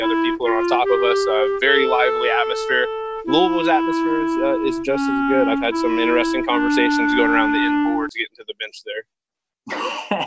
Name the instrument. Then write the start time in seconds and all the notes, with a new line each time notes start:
clarinet
0.00 E4
0.42 F4
0.82 G4
1.63 A4
3.24 E4
4.86 C#4
5.68 E4
6.48 D4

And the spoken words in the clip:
other people are on top of us. very lively atmosphere. Louisville's atmosphere is, is just as good. I've had some interesting conversations going around the in boards, getting to the bench there.